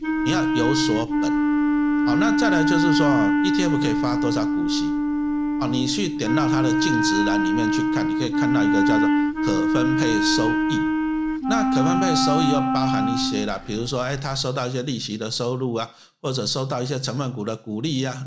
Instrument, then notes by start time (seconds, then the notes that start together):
clarinet
0.00 D#4
1.07 D4
6.23 D#4
8.29 D4
9.32 D#4
11.40 C4